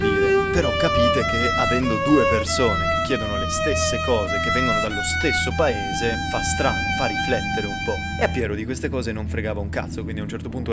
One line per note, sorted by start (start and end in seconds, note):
0.00 0.60 G4
0.61 1.20 D5
1.20 1.81 E5
1.83 2.44 C#5
2.46 3.08 E5
3.08 4.27 D#5
4.27 4.88 E5
4.90 5.50 F#5
5.50 8.41 G5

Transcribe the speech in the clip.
dire. Però capite che avendo due persone che chiedono le stesse cose, che vengono dallo stesso paese, fa strano, fa riflettere un po'. E a Piero di queste cose non fregava un cazzo, quindi a un certo punto